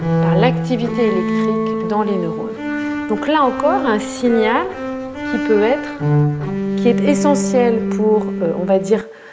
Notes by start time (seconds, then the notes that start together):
0.00 E3
0.87 A3
2.56 D4
3.40 C4
4.28 B3
4.73 C4
5.14 D4
6.00 D3
6.43 G3